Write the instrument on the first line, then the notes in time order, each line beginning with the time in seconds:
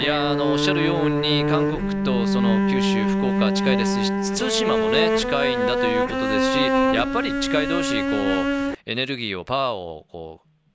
cello
0.00 D3
1.78 G3
4.38 A3
5.21 B3
6.10 C4
6.98 C#4